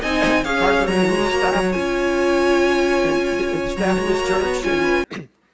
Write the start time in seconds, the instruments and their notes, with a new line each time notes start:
0.00 cello C4, viola D#4, violin D#5 G#5
0.43 cello C#4, viola G#4, violin C#5 F5
0.86 cello F#3, viola F#4, violin A#5
1.09 cello G#3
1.30 cello A#3
1.55 cello F#3
1.72 cello C#4, viola F4, violin G#5
3.76 cello F#3, viola F#4, violin A#5
3.98 cello G#3
4.19 cello A#3
4.41 cello B3
4.62 cello C#4, viola F4, violin G#5
4.82 violin B4